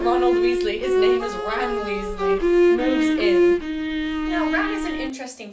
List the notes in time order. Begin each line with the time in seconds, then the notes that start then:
0.00 F4
0.82 F#4
1.20 G#4
2.18 G4
2.41 F4
2.78 D#4
3.19 F4
3.61 D#4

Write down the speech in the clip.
Ronald Weasley, his name is Ran Weasley, moves in. Now, Ran is an interesting